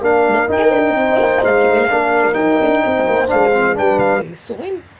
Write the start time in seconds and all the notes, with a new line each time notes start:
0.00 A#3 D4 A#4 F5
0.47 D#4 G5
0.70 D4
0.94 C4 C5
1.19 A#3
1.43 G#3 F5
1.89 A#3 D4 A#4
2.32 D#4 G5
2.60 D4
2.84 C4 C5
3.06 A#3
3.26 D4 F5
3.33 G#3
3.53 C4
3.74 G3 D4 B4 G5
3.98 F5